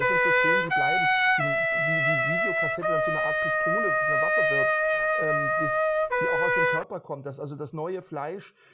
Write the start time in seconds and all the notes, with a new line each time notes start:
0.00 B4
0.70 F#5
1.39 E5
2.81 D#5
6.10 B4